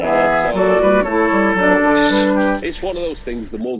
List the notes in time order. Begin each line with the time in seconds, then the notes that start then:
0.00 E3 B3 G#4 E5
0.53 F#3 F#4 A4 D5
0.81 G3 B4
1.03 A3 E4 A4 C#5
1.31 G3
1.54 F#3 D4 D5
1.83 D3
2.09 G3 B4
2.35 G4